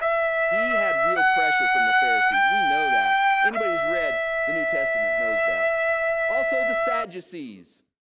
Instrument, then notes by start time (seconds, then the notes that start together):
trumpet
0.00 E5
1.16 F#5
2.32 G5
3.53 E5